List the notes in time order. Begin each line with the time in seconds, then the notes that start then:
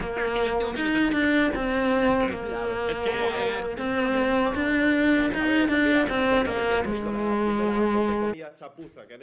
0.00 A#3
0.76 D#4
1.12 D4
1.55 C4
2.30 A#3
3.77 C4
4.55 D4
5.34 D#4
5.68 D4
6.09 C4
6.45 A#3
6.85 G#3